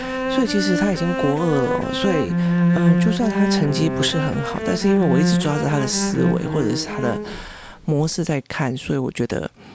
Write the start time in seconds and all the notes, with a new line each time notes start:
0.00 C4
0.46 D4
0.95 C4
1.37 B3
1.82 C4
2.28 F3
3.18 G3
3.65 C3
4.10 C4
4.33 A#3
4.57 A3
4.80 G3
5.00 F3
5.45 A#3
5.69 G#3
5.92 G3
6.16 F3
6.39 D#3
6.87 G#3